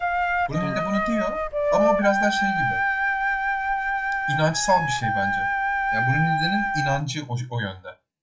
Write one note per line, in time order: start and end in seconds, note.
0.00 0.48 F5
0.50 1.50 D#5
1.51 2.01 D5
2.01 4.50 G5
4.50 5.00 G#5
5.01 7.01 G5